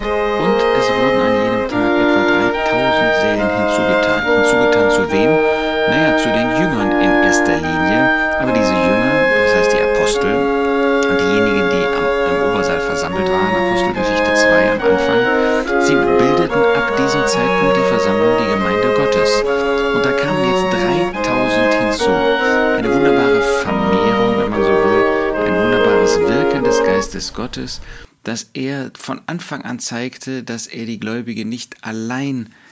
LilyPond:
<<
  \new Staff \with { instrumentName = "oboe" } { \time 4/4 \tempo 4 = 71 dis''2 f''4 g''4 | f''2 g''2 | gis''4 g''4 gis''2 | f''2.~ f''8 ais''8~ |
ais''8 gis''4 fis''4 f''8 dis''8 f''8 | fis''8 gis''8 dis''2 f''4 | ais''4 gis''4 fis''4 f''4 | dis''4 cis''4 c''4 ais'8 c''16 cis''16 | }
  \new Staff \with { instrumentName = "violin" } { \time 4/4 c''2 ais'2 | c''4 ais'2.~ | ais'2 c''2 | cis''1~ |
cis''8 c''4 ais'4 gis'4 cis''8~ | cis''2 c''4 cis''4~ | cis''4 c''4 ais'4 gis'4 | ais'4 g'4 gis'2 | }
  \new Staff \with { instrumentName = "horn" } { \time 4/4 gis'2 f'4 dis'4~ | dis'4 d'4 dis'2 | f'4 dis'2 gis'4~ | gis'2.~ gis'8 fis'8 |
f'8 dis'4 cis'8 dis'8 f'4 ais'8~ | ais'2 gis'2 | fis'8 f'8 dis'4 cis'8 dis'8 f'8 cis'8 | ais4 dis'2 f'8 cis'8 | }
  \new Staff \with { instrumentName = "bassoon" } { \time 4/4 gis8 ais8 c'4 d'4 dis'4 | gis4 ais4 dis4 dis'4 | d'4 dis'4 c'4 gis4 | cis'2 cis4. fis8~ |
fis8 gis4 ais8 c'8 cis'8 c'8 ais8 | gis8 fis4 dis8 gis4 cis4 | fis4 gis4 ais8 c'8 cis'4 | g4 dis4 gis8 ais8 cis'8 ais8 | }
>>